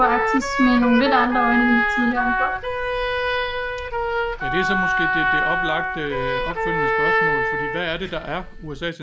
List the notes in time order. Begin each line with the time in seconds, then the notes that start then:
0.00 A4
0.40 C#5
0.81 B4
1.04 A4
1.30 G#4
2.15 F#4
2.62 B4
3.91 A#4
4.39 F#4
6.10 B4
6.55 A4